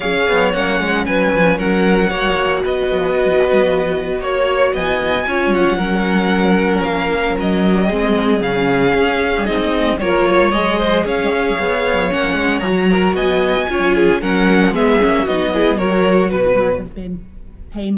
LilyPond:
<<
  \new Staff \with { instrumentName = "violin" } { \time 4/4 \tempo 4 = 114 f''4 fis''4 gis''4 fis''4~ | fis''4 dis''2. | cis''4 gis''4. fis''4.~ | fis''4 f''4 dis''2 |
f''2 dis''4 cis''4 | dis''4 f''2 fis''4 | ais''4 gis''2 fis''4 | e''4 dis''4 cis''4 b'4 | }
  \new Staff \with { instrumentName = "violin" } { \time 4/4 cis''2 b'4 ais'4 | cis''4 b'2. | cis''4 dis''4 cis''4 ais'4~ | ais'2. gis'4~ |
gis'2. ais'8 cis''8~ | cis''8 c''8 cis''2.~ | cis''8 ais'8 dis''4 cis''8 gis'8 ais'4 | gis'4 fis'8 gis'8 ais'4 b'4 | }
  \new Staff \with { instrumentName = "viola" } { \time 4/4 gis'4 cis'2. | fis'1~ | fis'2 f'4 cis'4~ | cis'2. c'4 |
cis'2 dis'4 f'4 | gis'2. cis'4 | fis'2 f'4 cis'4 | b8 cis'8 dis'8 e'8 fis'2 | }
  \new Staff \with { instrumentName = "cello" } { \time 4/4 cis'8 b8 ais8 gis8 fis8 f8 fis4 | ais4 b2. | ais4 b4 cis'4 fis4~ | fis4 ais4 fis4 gis4 |
cis4 cis'4 c'4 ais4 | gis4 cis'4 b4 ais8 gis8 | fis4 b4 cis'4 fis4 | gis8 ais8 b4 fis4 b,4 | }
>>